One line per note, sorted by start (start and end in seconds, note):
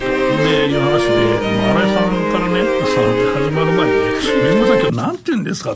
0.00 0.69 C4
0.00 0.69 D#4
0.00 0.33 G4
0.00 0.69 C5
0.36 0.71 A4
0.69 1.04 A#3
0.69 1.40 F4
0.69 2.49 A#4
0.69 1.41 D5
1.07 1.41 G#3
1.41 2.09 G3
1.41 4.90 D#4
1.41 1.76 D#5
1.78 2.10 D5
2.09 2.45 G#3
2.09 3.50 C5
2.46 2.81 A#3
2.46 2.65 G#4
2.65 2.82 G4
2.81 3.16 C4
2.81 3.53 G#4
3.17 3.53 C#4
3.50 4.22 D#4
3.50 4.24 G4
3.50 4.20 A#4
4.22 4.57 D4
4.22 4.90 A4
4.22 4.90 C5
4.57 4.90 C4